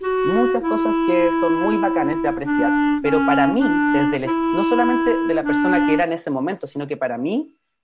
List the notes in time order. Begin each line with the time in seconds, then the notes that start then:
0.00 F#4
0.60 E4
2.42 D4
3.01 C#4
3.57 D4
4.24 E4
5.41 D4